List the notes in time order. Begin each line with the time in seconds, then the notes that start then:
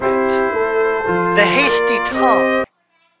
0.00 C4 E4 G4 C5
0.51 A3 A4
1.07 F3 F4
1.56 A#4 D5
1.62 A#3
2.10 C4 G4 D#5
2.16 C5